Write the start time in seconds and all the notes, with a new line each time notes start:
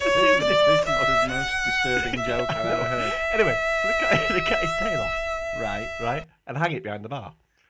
0.00 C#5
0.40 D5
0.86 E5
1.28 F#5
2.16 E5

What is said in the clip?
This is, this the is the most disturbing joke I've ever heard. Anyway, so they cut, they cut his tail off, Right. right, and hang it behind the bar,